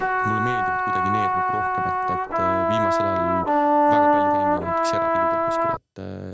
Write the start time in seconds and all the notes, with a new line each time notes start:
0.00 F#4
2.31 E4
3.45 D4
4.61 E4